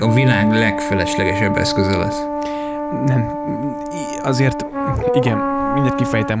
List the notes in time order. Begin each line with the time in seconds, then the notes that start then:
0.00 D4
4.71 C#4
4.99 B3
5.28 C#4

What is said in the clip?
a világ legfeleslegesebb eszköze lesz. Nem, azért igen, mindjárt kifejtem,